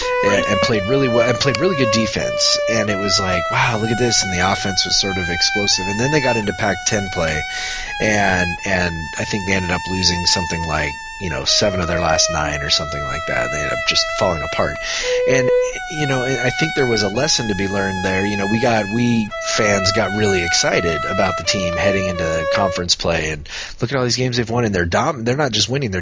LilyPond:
\new Staff \with { instrumentName = "violin" } { \time 4/4 \tempo 4 = 84 b'8 cis''8 d''4 cis''4 d''4 | e''4 fis''2 g''4 | a''4 fis''2 gis''4 | a''1 |
dis''4. e''2~ e''8~ | e''4 b'4 fis''2 | gis''2. e''4 | fis''4 e''4 d''4 cis''4 | }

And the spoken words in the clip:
right. and, and, played really well and played really good defense. And it was like, wow, look at this. And the offense was sort of explosive. And then they got into Pac-10 play, and and I think they ended up losing something like you know seven of their last nine or something like that. They end up just falling apart. And you know, I think there was a lesson to be learned there. You know, we got we fans got really excited about the team heading into conference play, and look at all these games they've won, and they're dom- they're not just winning, they're